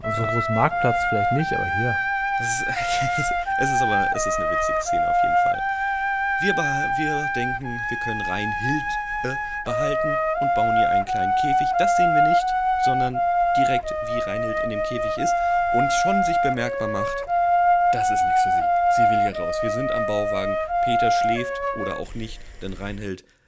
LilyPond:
\new Staff \with { instrumentName = "flute" } { \time 4/4 \tempo 4 = 87 e''4 f''4 g''2 | f''4 g''4 dis''4 f''4 | g''2. gis''4~ | gis''2 dis''4 f''4 |
fis''4 f''4 fis''4 f''4 | dis''2 f''2 | cis''4 f''4 fis''4 f''4 | dis''2 f''4 cis''4 | }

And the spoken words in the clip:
Am so großen Marktplatz vielleicht nicht, aber hier. Das ist, es ist aber es ist eine witzige Szene auf jeden Fall. Wir, wir denken, wir können Reinhild äh, behalten und bauen ihr einen kleinen Käfig. Das sehen wir nicht, sondern direkt, wie Reinhild in dem Käfig ist und schon sich bemerkbar macht, das ist nichts für sie. Sie will hier raus. Wir sind am Bauwagen. Peter schläft oder auch nicht, denn Reinhild